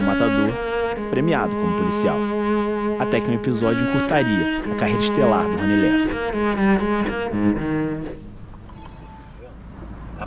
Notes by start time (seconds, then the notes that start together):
0.00 C#4
0.49 A#3
0.96 G#3
3.61 C#4
4.12 D#4
4.65 G#3
5.58 D#4
6.11 A#3
6.33 G#3
6.57 G3
6.79 G#3
7.08 A#3
7.31 G#2
7.55 D#3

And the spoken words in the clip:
matador premiado como policial. Até que um episódio encurtaria a carreira estelar do Rony Lessa. A